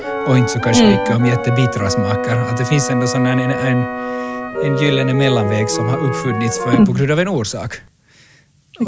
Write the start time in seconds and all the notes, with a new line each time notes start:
0.00 C#4 A4 F#5
0.58 B3 D4 B4 G5
1.17 A#3 C#4 C#5 F#5
1.47 F#4
1.78 B3 B4 D#5
4.52 G3 A#4 C#5
5.11 G#3 G#4 B4
5.42 F#3
5.69 E3 C#5
6.25 F#3 F#4 A#4
6.58 F4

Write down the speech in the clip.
och inte så kanske mm. mycket om jättebittra smaker. Att det finns ändå sån en, en, en gyllene mellanväg som har uppfunnits för, mm. på grund av en orsak. Exakt.